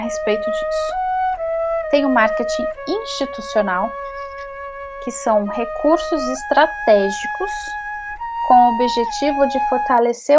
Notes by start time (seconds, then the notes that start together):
0.00 D#5
0.90 F#5
1.37 E5
1.82 D#5
2.75 C#5
5.44 D#5
6.35 G#5
8.18 A#5
9.07 G#5